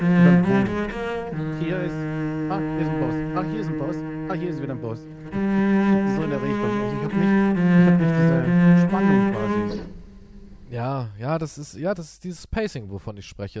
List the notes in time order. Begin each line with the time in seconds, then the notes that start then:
0.00 F3
0.44 G3
0.67 G#3
0.90 A#3
1.31 D#3
5.31 G3
6.20 G#3
7.12 G3
7.55 F3
7.99 E3
8.45 F3
8.88 G3
9.32 G#3